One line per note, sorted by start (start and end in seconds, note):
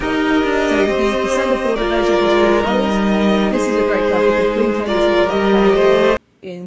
0.00 0.43 D#4
0.00 1.74 G4
0.00 0.87 A#4
0.00 1.75 D#5
0.43 0.87 D4
0.87 1.75 C4
0.87 1.76 C5
1.75 2.19 A#3
1.75 2.64 F4
1.75 3.53 A#4
1.75 2.63 D5
2.19 2.63 G#3
2.64 3.52 G3
2.64 4.84 D#4
2.64 3.52 D#5
3.52 5.28 G#3
3.52 4.85 G#4
3.52 4.85 C5
4.86 5.28 F4
4.86 5.75 A#4
4.86 5.29 D5
5.28 5.74 G3
5.28 6.16 G4
5.28 6.17 D#5
5.74 6.17 A3
5.74 6.17 C5